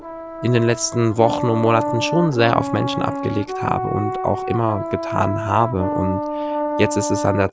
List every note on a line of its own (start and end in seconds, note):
0.00 1.15 E4
1.15 2.31 D4
2.32 3.47 C#4
3.47 4.60 F#4
4.60 5.75 E4
5.75 7.48 D4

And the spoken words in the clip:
in den letzten Wochen und Monaten schon sehr auf Menschen abgelegt habe und auch immer getan habe. Und Jetzt ist es an der